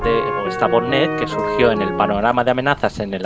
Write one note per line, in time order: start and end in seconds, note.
0.00 0.43 C#3
0.00 0.44 F4
0.00 0.43 G#4
0.00 0.86 C#5
0.43 0.62 F#3
0.43 1.30 F#4
0.43 1.29 A#4
0.62 0.84 F3
0.87 1.29 D#3
0.87 1.29 D#5
1.29 1.72 G#3
1.29 1.74 D#4
1.29 2.15 G#4
1.29 1.72 C5
1.72 2.16 F3
1.72 2.17 C#4
1.72 2.15 C#5